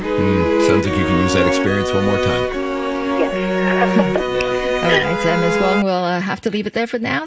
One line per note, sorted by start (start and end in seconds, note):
0.00 0.84 G#3
0.00 0.42 D#4
0.00 0.83 G#4
0.00 0.85 B4
0.43 0.84 E4
0.83 1.67 A#3
0.83 1.25 D#4
0.83 3.33 F#4
0.83 1.66 C#5
1.26 1.67 C#4
1.66 2.51 B3
1.66 2.50 D#5
2.52 3.31 A#3
2.52 3.31 C#4
2.52 4.17 C#5
3.31 4.14 F#3
3.31 4.98 F#4
3.31 4.17 A#4
4.17 5.00 B3
4.17 5.82 B4
4.17 5.00 D#5
5.01 5.82 G#3
5.01 5.82 G#4
5.01 5.82 F5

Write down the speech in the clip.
Hmm. Sounds like you can use that experience one more time. Yes. Yeah. All right, uh, Ms. Wong, we'll uh, have to leave it there for now.